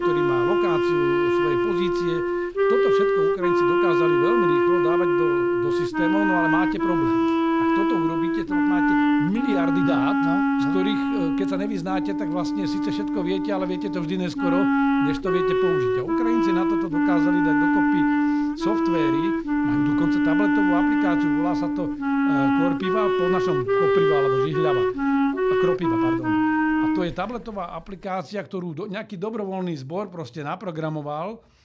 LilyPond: \new Staff \with { instrumentName = "clarinet" } { \time 4/4 \tempo 4 = 71 f'2. g'4 | f'2. dis'4 | e'2 d'4 cis'4~ | cis'2 d'2~ |
d'4 cis'4 fis'4 e'4 | d'2 e'4 d'4~ | d'2 cis'4 fis'4 | g'4 fis'8 cis'8 fis'8 e'8 dis'4 | }